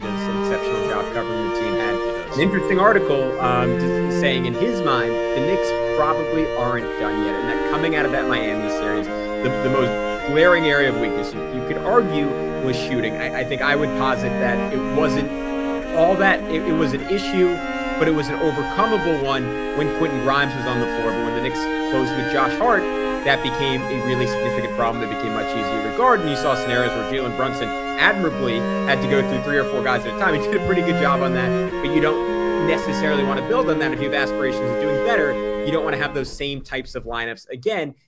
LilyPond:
<<
  \new Staff \with { instrumentName = "violin" } { \time 4/4 \tempo 4 = 53 dis''4 d''4 c''2 | d''2 ais'4 dis''4 | f''2 dis''2~ | dis''2. f''4 |
g''4 gis''2 g''4 | gis''2 f''4 fis''4 | f''4 dis''2 f''8 dis''8 | cis''2 c''2 | }
  \new Staff \with { instrumentName = "violin" } { \time 4/4 ais'2. a'4 | ais'2 g'2 | c''4 ais'8 gis'8 g'2 | gis'1 |
ais'4 gis'4 ais'2 | gis'8 ais'8 c''4 cis''4 dis''4 | cis''2~ cis''8 c''4. | ais'2 gis'2 | }
  \new Staff \with { instrumentName = "viola" } { \time 4/4 g'4 f'4 g'4 f'4~ | f'2 dis'2~ | dis'4 d'4 ais2 | c'8 ais8 c'8 cis'8 dis'8 c'8 cis'4~ |
cis'4 dis'4 ais4 dis'4~ | dis'4 gis'2.~ | gis'4 ais'4 gis'4. fis'8 | f'4 dis'2. | }
  \new Staff \with { instrumentName = "cello" } { \time 4/4 g8 a8 ais4 dis4 f4 | ais4 ais,4 dis'8 d'8 c'8 ais8 | gis4 ais4 dis2 | gis8 g8 gis8 ais8 c'8 gis8 cis'8 c'8 |
ais4 c'4 d'4 dis'8 d'8 | c'8 ais8 gis4 cis'4 c'4 | cis'4 g4 gis4 f4 | ais8 gis8 g8 dis8 gis2 | }
>>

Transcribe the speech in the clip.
does an exceptional job covering the team, had an interesting article um, saying in his mind the Knicks probably aren't done yet, and that coming out of that Miami series, the the most glaring area of weakness you you could argue was shooting. I, I think I would posit that it wasn't all that it, it was an issue but it was an overcomable one when Quentin Grimes was on the floor. But when the Knicks closed with Josh Hart, that became a really significant problem that became much easier to guard. And you saw scenarios where Jalen Brunson admirably had to go through three or four guys at a time. He did a pretty good job on that, but you don't necessarily want to build on that. If you have aspirations of doing better, you don't want to have those same types of lineups again.